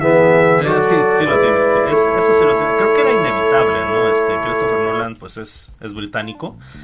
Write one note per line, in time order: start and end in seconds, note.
0.00 0.63 E3
0.00 0.65 B3
0.00 0.63 G#4
0.00 0.63 E5
0.64 1.27 F#3
0.64 1.26 F#4
0.64 1.26 A4
0.64 1.90 D5
1.26 1.89 G#3
1.26 5.05 E4
1.26 1.90 B4
1.89 5.05 A3
1.89 5.05 A4
1.89 5.05 C#5